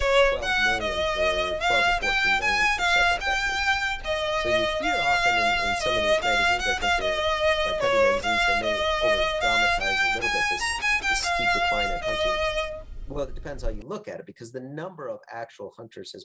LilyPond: \new Staff \with { instrumentName = "violin" } { \time 4/4 \tempo 4 = 150 cis''4 fis''4 dis''2 | f''4 g''4 gis''4 f''4 | g''2 dis''2 | f''2~ f''8 dis''4 f''8~ |
f''8 fis''8 f''8 dis''2 cis''8~ | cis''8 f''4 dis''2 f''8~ | f''8 g''4 gis''4 ais''8 gis''8 g''8 | f''2 dis''2 | }